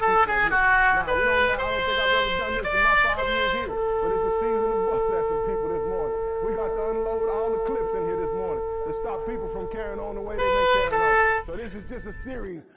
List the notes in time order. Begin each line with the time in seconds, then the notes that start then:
0.00 A4
0.27 G#4
0.50 F#4
1.07 B4
1.57 C5
2.63 D5
3.17 C5
3.68 A4
10.37 B4
10.91 A4